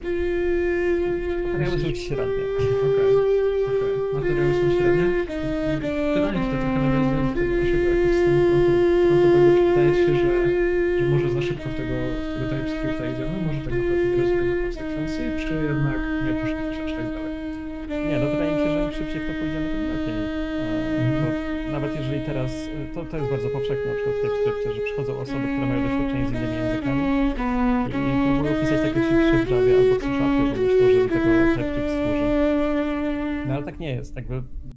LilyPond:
\new Staff \with { instrumentName = "viola" } { \time 4/4 \tempo 4 = 57 f'2 g'2 | f'4 dis'8 d'8 c'4 f'4~ | f'2. dis'4~ | dis'4 f'4 dis'2~ |
dis'4 d'4 dis'2~ | dis'2 gis'2 | cis'4 dis'8 cis'8 b8 cis'8 dis'8 e'8 | fis'8 cis'8 fis'8 e'8 d'2 | }